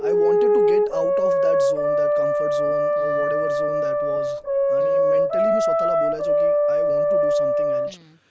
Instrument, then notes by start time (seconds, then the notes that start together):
horn
0.00 G#4
0.89 C#5
1.76 D5
4.44 C#5
5.29 E5
6.18 D5